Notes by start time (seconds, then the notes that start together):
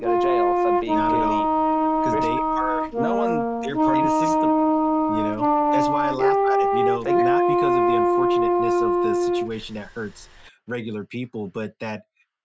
0.00 F4
0.83 D#4
2.89 A#3
3.71 D#4
5.35 D4
6.15 G4
7.02 F4